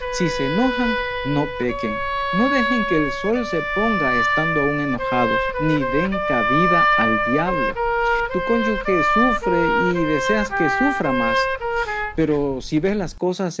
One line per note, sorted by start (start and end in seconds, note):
0.00 1.65 B4
1.68 3.33 C#5
3.34 4.98 D5
4.98 5.53 C5
5.53 5.79 B4
5.79 6.07 C5
6.11 7.45 D5
7.45 7.73 C5
7.75 8.29 A#4
8.29 8.84 C5
8.84 9.39 D5
9.41 9.94 A#4
9.94 10.49 C5
10.49 11.02 G4
11.02 11.57 C5
11.60 11.85 A#4
11.85 12.13 G#4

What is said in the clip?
si se enojan, no pequen. No dejen que el sol se ponga estando aún enojados, ni den cabida al diablo. Tu cónyuge sufre y deseas que sufra más, pero si ves las cosas